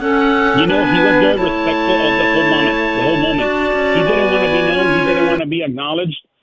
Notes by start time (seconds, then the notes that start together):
0.00 C#4 A4 F#5
0.66 B3 D4 B4 G#5
1.35 A3 E4 C#5 A5
3.38 D4 F#4 D5
3.73 C#4
4.05 B3 G#5
4.73 C#4 F4 C#5
5.05 B4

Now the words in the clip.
You know, he was very respectful of the whole moment. The whole moment. He didn't want to be known. He didn't want to be acknowledged.